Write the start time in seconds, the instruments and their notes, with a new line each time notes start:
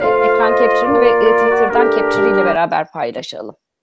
0.00 tuba A3, trombone F4, horn C5, trumpet F5
0.42 trumpet D#5
0.84 tuba A#3, horn A#4, trumpet D5
1.50 trombone F#4
1.69 tuba A3, horn D4, trombone G4, trumpet A#4
2.15 tuba G3